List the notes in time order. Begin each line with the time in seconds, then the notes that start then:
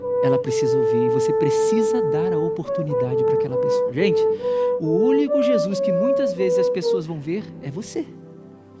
0.00 B4
0.44 A4
2.64 C#5
2.88 B4
3.08 A4
3.49 B4
3.97 A4
4.39 B4
4.83 A4
5.27 D5
5.70 C#5
6.36 B4
6.81 A#4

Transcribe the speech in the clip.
ela precisa ouvir e você precisa dar a oportunidade para aquela pessoa. Gente, o único Jesus que muitas vezes as pessoas vão ver é você.